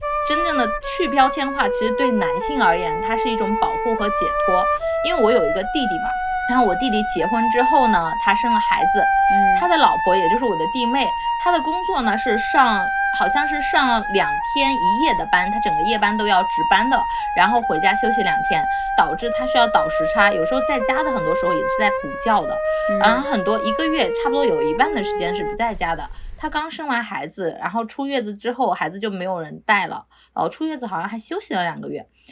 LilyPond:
\new Staff \with { instrumentName = "flute" } { \time 4/4 \tempo 4 = 75 d''4 cis''4 b'4 a'4~ | a'4 d''4 e''4 fis''4~ | fis''4 a''4 ais''4 g''4 | a''4 ais''2 g''4~ |
g''4. gis''8 ais''4 gis''4 | ais''4. gis''8 g''2 | dis''2 c''4. cis''8 | dis''4 cis''4 ais'4 gis'4 | }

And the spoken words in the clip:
真正的去标签化，其实对男性而言，它是一种保护和解脱。因为我有一个弟弟嘛，然后我弟弟结婚之后呢，他生了孩子，嗯，他的老婆也就是我的弟妹，她的工作呢是上。好像是上两天一夜的班，他整个夜班都要值班的，然后回家休息两天，导致他需要倒时差，有时候在家的很多时候也是在补觉的，嗯然后很多一个月差不多有一半的时间是不在家的。他刚生完孩子，然后出月子之后，孩子就没有人带了，呃，出月子好像还休息了两个月。